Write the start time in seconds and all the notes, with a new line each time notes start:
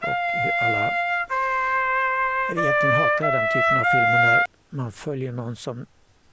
0.01 F5
1.29 C5
2.55 D5
3.21 E5
3.83 F5